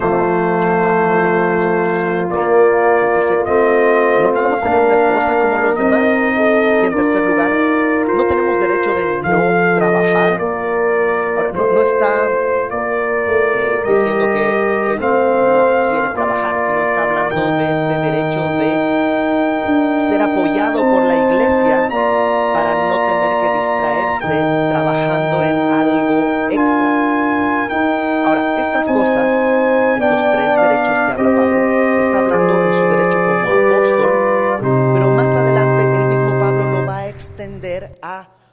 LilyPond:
<<
  \new Staff \with { instrumentName = "trumpet" } { \time 4/4 \tempo 4 = 52 c''2 d''4 dis''8. f''16~ | f''4 dis''4 d''4 c''4 | f''8 dis''8 d''4 c''4 d''4 | dis''4 f''4 d''4 g''4~ |
g''2 a''4 ais''4~ | ais''4 g''2 gis''4 | g''4 gis''4 g''8 f''8 dis''4 | d''2 c''2 | }
  \new Staff \with { instrumentName = "horn" } { \time 4/4 f'1 | ais'4. a'8 ais'2 | a'4 ais'4 c''4 ais'4~ | ais'4 c''4 ais'2~ |
ais'2 c''4 d''4~ | d''4 ais'2.~ | ais'4 c''4 d''4 c''4~ | c''4 b'4 g'2 | }
  \new Staff \with { instrumentName = "trombone" } { \time 4/4 a2 ais4 c'4 | d'4 dis'4 f'2~ | f'1 | g'4 c'4 f'4 dis'4~ |
dis'2. f'4~ | f'4 dis'2 f'4 | dis'2 d'4 g'4 | gis'4 g'8 f'8 dis'2 | }
  \new Staff \with { instrumentName = "tuba" } { \time 4/4 f2 ais4 a4 | ais4 c'4 d'8 dis'8 f'4 | f4 ais4 a4 ais8 a8 | g4 a4 ais4 dis4 |
dis'4 d'4 c'4 ais4~ | ais4 dis4 dis'4 d'4 | dis'4 c'4 b4 c'4 | f4 g4 c2 | }
>>